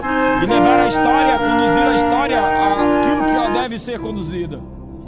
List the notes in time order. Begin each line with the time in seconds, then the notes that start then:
0.00 C4 D#4 C5 G#5
0.45 D4 F4 A#4 F5
0.89 D#4 G5
1.35 A#3 D4 F5
2.25 D#4 G5
2.74 D4 F4 G#5
3.17 D#4 G5
3.40 F4 G#5